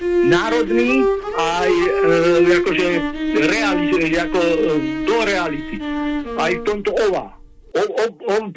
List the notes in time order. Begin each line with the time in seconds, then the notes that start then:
0.00 F4
0.43 D#4
0.67 F4
0.86 G4
1.23 G#4
1.32 A#4
1.55 G#4
1.80 G4
2.21 F4
2.67 D#4
2.91 D4
3.13 D#4
3.55 D4
4.01 D#4
5.80 D4
6.24 A#3